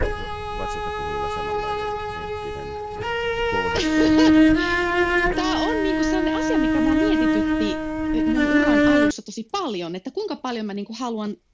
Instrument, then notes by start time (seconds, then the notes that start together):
cello
0.02 G#4
3.02 A#4
3.79 D#4
4.55 F4
5.32 D#4
8.35 D4